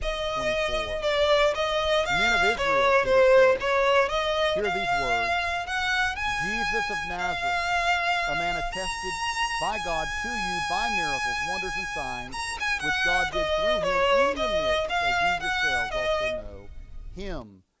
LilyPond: \new Staff \with { instrumentName = "violin" } { \time 4/4 \tempo 4 = 117 dis''2 d''4 dis''4 | f''4 cis''4 c''4 cis''4 | dis''4 f''2 fis''4 | gis''2 f''2~ |
f''4 ais''2 gis''4~ | gis''1 | ais''8 gis''8 fis''4 dis''4 cis''4 | dis''4 f''4 fis''4 dis''4 | }